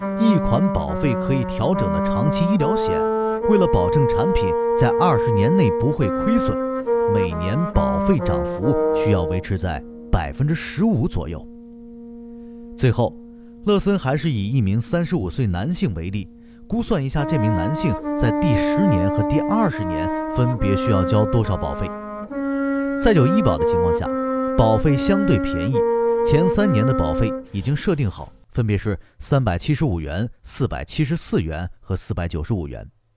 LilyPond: \new Staff \with { instrumentName = "bassoon" } { \time 4/4 \tempo 4 = 70 g4 fis4 g4 a4 | ais2. c'4 | ais8 gis8 g8 f8 dis4 ais4~ | ais1~ |
ais1 | dis'4 d'2 dis'4 | c'4 gis4 cis'4 c'8 ais8 | c'4 cis'4 ais4 c'4 | }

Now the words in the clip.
一款保费可以调整的长期医疗险，为了保证产品在二十年内不会亏损，每年保费涨幅需要维持在百分之十五左右。最后，乐森还是以一名三十五岁男性为例。估算一下，这名男性在第十年和第二十年分别需要交多少保费？在有医保的情况下，保费相对便宜。前三年的保费已经设定好，分别是三百七十五元、四百七十四元和四百九十五元。